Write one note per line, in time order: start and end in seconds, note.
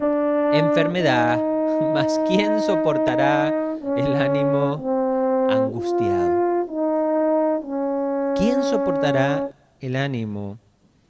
0.00 0.95 D4
0.97 3.81 D#4
3.81 4.76 C#4
4.77 5.72 C4
5.74 6.67 F4
6.67 7.61 D#4
7.61 9.52 C#4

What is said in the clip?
Enfermedad, mas ¿quién soportará el ánimo angustiado? ¿Quién soportará el ánimo